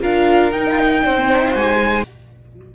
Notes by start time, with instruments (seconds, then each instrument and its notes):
0.00 cello D4, viola F4, violin A#4 F5
0.51 cello D#4, viola D#4, violin G5
1.04 cello C4, violin C5
1.54 cello G#3, violin G#5